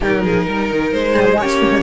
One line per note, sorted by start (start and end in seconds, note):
0.00 0.21 D#3
0.00 1.39 D#4
0.00 0.22 G4
0.00 0.92 A#4
0.23 0.46 F3
0.23 0.46 G#4
0.47 0.70 G3
0.47 1.14 A#4
0.71 0.92 D#3
0.92 1.37 G#3
0.92 1.38 C5
1.14 1.37 G#4
1.37 1.82 A#3
1.37 1.82 C#4
1.37 1.82 G4
1.37 1.82 C#5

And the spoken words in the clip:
um, uh, watch for her